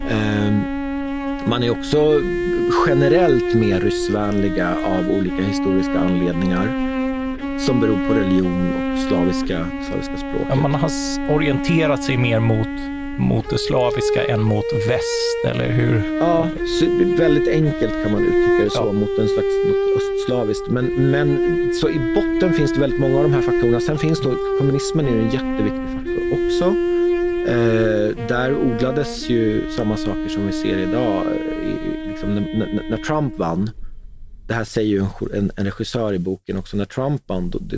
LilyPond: \new Staff \with { instrumentName = "viola" } { \time 4/4 \tempo 4 = 57 cis'2 f'2 | dis'4 cis'4 c'4 cis'4 | c'4 cis'2.~ | cis'8. gis'4 ais'4 dis'4 f'16~ |
f'8. dis'8 f'8 g'2 f'16~ | f'8. e'4 f'4 g'4 c'16~ | c'8. f'2 ais4 dis'16~ | dis'1 | }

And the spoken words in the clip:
Um, man är också generellt mer ryssvänliga av olika historiska anledningar som beror på religion och slaviska, slaviska språk. Ja, man har orienterat sig mer mot, mot det slaviska än mot väst, eller hur? Ja, väldigt enkelt kan man uttrycka det så, ja. mot en slags något östslaviskt. Men, men så i botten finns det väldigt många av de här faktorerna. Sen finns då, kommunismen är ju en jätteviktig faktor också. Eh, där odlades ju samma saker som vi ser idag. Eh, I, liksom, när, när, Trump vann, det här säger ju en, en, en regissör i boken också, när Trump vann, det,